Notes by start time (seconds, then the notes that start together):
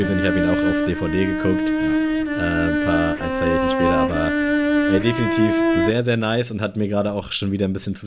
0.00 D4
0.93 D#4
2.26 D4
3.19 C4
4.11 D4
5.03 E4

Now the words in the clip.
gesehen. Ich habe ihn auch auf DVD geguckt. Ja. Äh, ein paar, ein, zwei Jährchen später. Aber äh, definitiv sehr, sehr nice und hat mir gerade auch schon wieder ein bisschen zu